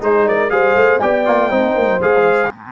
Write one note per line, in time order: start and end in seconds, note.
0.00 0.50 G#3
0.00 0.49 D#4
0.00 0.26 G#4
0.00 0.28 C5
0.27 0.51 A#4
0.27 0.50 D5
0.49 0.75 G3
0.49 0.99 G#4
0.49 1.01 C5
0.49 1.00 F5
0.75 1.00 A3
1.01 1.51 B3
1.01 1.25 G4
1.01 1.50 D5
1.01 2.01 G5
1.25 1.50 F4
1.50 1.74 C4
1.50 2.00 D#4
1.50 2.50 C5
1.74 1.99 A#3
2.01 2.50 G#3
2.01 2.50 G#4
2.01 2.50 F5